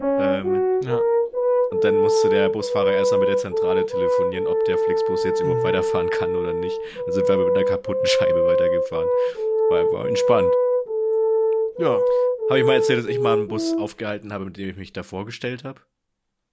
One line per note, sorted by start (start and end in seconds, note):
0.00 0.42 C#4
0.43 0.87 F#4
0.87 1.31 A#4
1.33 1.70 B4
1.70 2.57 A4
2.59 3.46 B4
3.49 3.90 A4
3.90 4.33 B4
4.33 6.93 A4
6.95 7.82 B4
7.84 8.90 C5
8.90 9.33 B4
9.35 9.98 A4
9.98 10.85 B4
10.86 11.73 A4
11.75 12.38 B4
12.38 13.03 A4
13.04 13.47 G#4
13.48 13.91 E4